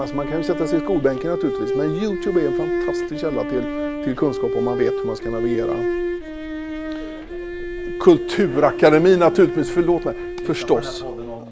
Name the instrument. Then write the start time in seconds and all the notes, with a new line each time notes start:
viola
0.00 D4
1.04 G4
2.07 F4
3.11 D4
4.16 G4
5.20 F4
6.21 D#4
7.28 F4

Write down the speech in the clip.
Alltså man kan ju sätta sig i skolbänken naturligtvis, men Youtube är en fantastisk källa till, till kunskap om man vet hur man ska navigera. Kulturakademin naturligtvis, förlåt mig, förstås.